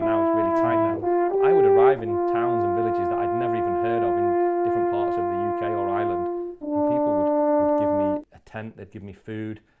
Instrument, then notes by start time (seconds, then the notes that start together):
horn
0.00 E4
1.01 F4
1.30 G4
1.97 F4
6.61 D4